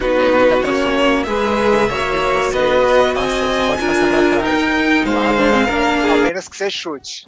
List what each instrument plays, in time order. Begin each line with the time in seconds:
0.00 cello B3, viola D#4, violin F#4 B4
0.62 cello A#3, viola C#4, violin C#5
1.23 cello G#3, viola G#4, violin B4 E5
1.89 cello A#3, viola F#4, violin C#5
2.52 cello B3, violin B4 D#5
3.14 cello C4, violin D#5 G#5
3.79 cello D4, viola F4, violin A#4
4.40 cello D#4, viola D#4, violin G5
5.05 cello G#3, violin C5 F5
5.37 viola D4
5.51 viola C4
5.66 cello A#3, viola D4, violin A#4
6.01 violin G#4